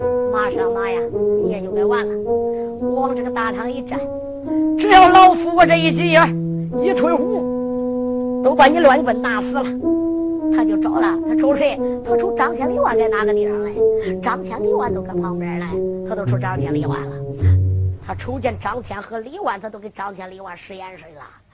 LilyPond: \new Staff \with { instrumentName = "tuba" } { \time 4/4 \tempo 4 = 107 b4 ais4 gis8 fis8 gis4 | ais4 b2 cis'4 | dis'4 e'4 e2 | b1~ |
b4. e'4 dis'4 e'8 | dis'8 cis'8 b8 ais4 b8 a8 gis8~ | gis8 a8 fis4 gis8 fis8 f4 | fis4 b,8 cis16 d16 cis4 fis,4 | }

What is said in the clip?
马上马呀，你也就该完了。往这个大堂一站，只要老夫我这一急眼一吹胡，都把你乱棍打死了。他就找了，他瞅谁？他瞅张千里万在哪个地方来？张千里万都搁旁边来，他都瞅张千里万了。他瞅见张千和李万，他都给张千里万使眼神了。